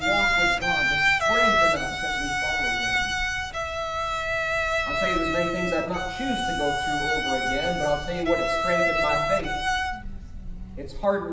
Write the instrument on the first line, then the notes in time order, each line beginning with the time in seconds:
violin
0.00 F5
0.61 G5
1.20 E5
1.76 F#5
3.53 E5
5.93 F#5
8.25 E5
9.44 F#5